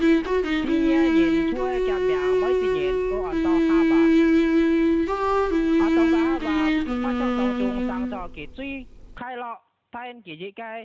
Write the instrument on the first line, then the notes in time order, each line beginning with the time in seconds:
viola
0.00 E4
0.25 F#4
0.43 D#4
0.67 E4
1.55 F#4
3.31 E4
5.07 G4
5.50 E4
6.41 D#4
6.86 B3